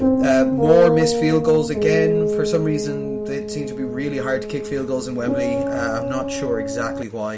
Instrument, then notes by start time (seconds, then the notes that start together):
tuba
0.00 C4
0.57 A#3
1.73 G#3
5.27 C#4